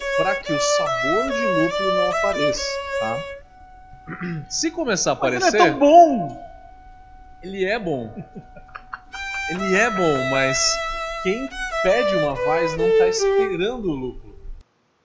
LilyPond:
\new Staff \with { instrumentName = "violin" } { \time 4/4 \tempo 4 = 141 cis''4 d''4 e''4 cis''4 | d''4 e''8 d''8 cis''2 | fis''1~ | fis''1~ |
fis''1~ | fis''4. g''4 e''4.~ | e''2. fis''8 e''8 | d''4 b'4 a'4 g'4 | }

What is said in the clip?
para que o sabor de lúpulo não apareça, tá? Se começar a Mas aparecer, ele é tão bom! ele é bom. Ele é bom, mas quem pede uma Vaz não tá esperando o lúpulo.